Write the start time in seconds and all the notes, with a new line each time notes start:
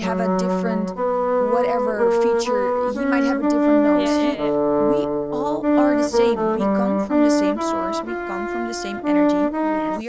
0.01 F#3
0.95 B3
1.97 A#3
2.43 B3
2.94 C#4
3.40 D4
4.37 D3
5.61 D4
6.11 A#3
6.35 A3
6.58 G3
7.08 D4
7.56 E4
8.05 F4
9.02 D4
9.51 D#4